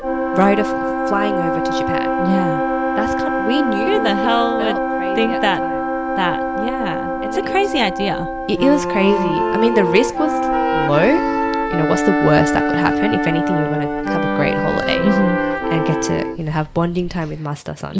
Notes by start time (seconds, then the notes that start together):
0.00 C4 E4 C5 G5
8.56 F3 F4 A5
8.97 G3
9.34 A3
9.71 A#3
10.13 C4 E4 G5
10.51 A#4
10.90 C#4 A4 A5
11.69 D4 F#5
13.27 D3
14.03 G3 G4 B4
14.81 E3 C4 C5
15.17 D4
15.57 C3 E4 A4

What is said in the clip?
Ryder of flying over to Japan. Yeah. That's kind we knew Who the hell would crazy think at that- the time. That. Yeah. And it's a then it crazy idea. It, it was crazy. I mean, the risk was low. You know, what's the worst that could happen? If anything, you're going to have a great holiday Mm-hmm. And get to, you know, have bonding time with Master-san.